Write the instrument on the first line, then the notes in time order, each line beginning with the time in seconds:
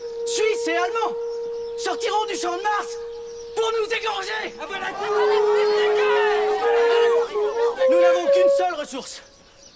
horn
0.00 A#4
5.01 G#4
6.61 A#4
7.31 G#4
7.52 A#4
7.78 C5
8.23 C#5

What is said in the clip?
suisses et allemands sortiront du champ de Mars pour nous égorger. Nous n'avons qu'une seule ressource.